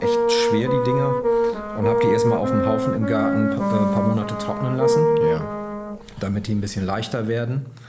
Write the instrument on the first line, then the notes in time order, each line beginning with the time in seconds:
bassoon
0.00 A#3
0.64 B3
1.22 A#3
1.52 G#3
1.80 A#3
2.41 C4
2.99 C#4
3.58 G3
4.19 G#3
4.78 A#3
5.37 G#3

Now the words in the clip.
echt schwer, die Dinger. Und habe die erstmal auf dem Haufen im Garten ein äh, paar Monate trocknen lassen, ja. damit die ein bisschen leichter werden,